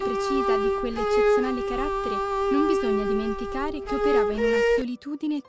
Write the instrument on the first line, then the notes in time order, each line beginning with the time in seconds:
viola
0.00 G4
0.96 G#4
1.44 G4
3.86 G#4
4.37 A#4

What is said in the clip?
precisa di quell'eccezionale carattere, non bisogna dimenticare che operava in una solitudine